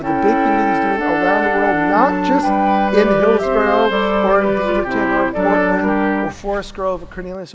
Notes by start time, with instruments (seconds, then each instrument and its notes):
0.00 bassoon C#4, clarinet E4, oboe A4, flute G5
0.96 clarinet D4, bassoon D4, flute F#5
1.95 bassoon F#3, flute A5
2.42 bassoon G3, oboe B4, flute G5
2.90 clarinet G4, flute D5
3.38 bassoon C4, oboe C5, flute E5
3.64 flute F5
3.87 bassoon G3, clarinet A4, flute D5
4.37 clarinet G4, oboe B4
4.63 clarinet F4
4.83 bassoon C3, clarinet E4, oboe G4, flute C5
5.32 bassoon F#3, clarinet D4, oboe A4, flute D5
5.81 bassoon G3, flute A#4
5.87 oboe G4